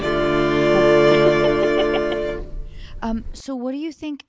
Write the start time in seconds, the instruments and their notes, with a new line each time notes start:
0.00 cello D3, viola A3, violin F4 D5